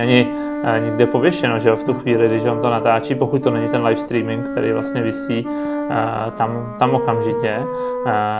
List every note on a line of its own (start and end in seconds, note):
0.00 2.03 D4
2.03 3.39 D3
3.39 4.08 D4
4.11 5.42 C#4
5.42 6.11 D4
6.15 6.82 G#3
6.82 7.50 A#3
7.50 8.18 B3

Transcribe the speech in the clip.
ani eh, nikde pověšeno, že jo, v tu chvíli, když on to natáčí, pokud to není ten live streaming, který vlastně visí eh, tam, tam okamžitě. Eh,